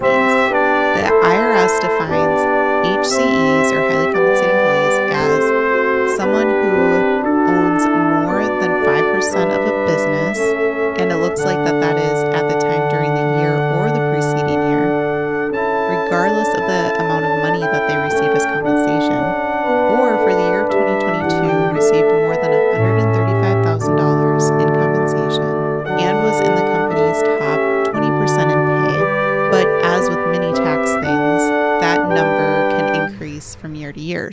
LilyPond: <<
  \new Staff \with { instrumentName = "trumpet" } { \time 4/4 \tempo 4 = 58 e''8 d''8 c''4 d''4 e''4 | d''4 c''4 b'4 a'4 | d''4 e''2 fis''4~ | fis''2. a''4~ |
a''4 g''4 fis''2 | e''8 fis''16 g''16 e''2 d''4~ | d''4 fis''4 e''4 d''4~ | d''4. e''8 fis''4 g''4 | }
  \new Staff \with { instrumentName = "horn" } { \time 4/4 g'4 a'4 g'2~ | g'4. fis'8 g'4 fis'8 e'8 | fis'4 b'4 a'2~ | a'1~ |
a'2. b'4~ | b'8 g'8 a'4. g'8 fis'4~ | fis'4 a'4. g'8 fis'4 | b'2 a'4 b'4 | }
  \new Staff \with { instrumentName = "trombone" } { \time 4/4 c'8 d'8 e'4 d'4 c'4 | b4 c'4 d'2~ | d'2 cis'4 d'4~ | d'2. e'8 d'8 |
e'8 d'8 e'8 cis'8 d'2~ | d'4. b8 cis'4 a4~ | a4 d'4. cis'8 d'4 | g'2 d'2 | }
  \new Staff \with { instrumentName = "tuba" } { \time 4/4 c'8 b8 a4 b4 c'4 | g4 a4 b8 c'8 d'4 | b8 a8 g4 a4 d4~ | d2 d'4 cis'4~ |
cis'4. a8 d'8 cis'8 b8 a8 | g8 e8 a4 a,4 d4~ | d4 fis8 g8 a4 d4 | g8 a8 b8 c'8 d'4 g4 | }
>>